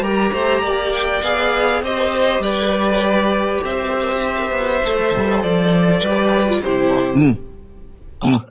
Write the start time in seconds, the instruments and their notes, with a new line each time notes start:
0.00 cello G3, viola G4, violin A#4 A#5
0.32 cello A3, violin C5
0.61 cello A#3, violin D5
0.94 violin G5
1.22 cello B3, viola G#4, violin F5
1.81 cello C4, viola G4, violin C5 D#5
2.39 cello G3, violin B4 D5
3.63 cello C4, violin C5 E5
4.50 cello B3
4.85 cello A3, viola A4
5.14 cello G3
5.42 cello F3, violin D5
6.00 cello G3, viola G4, violin B4
6.48 viola F4
6.62 cello C3, viola E4, violin G4 C5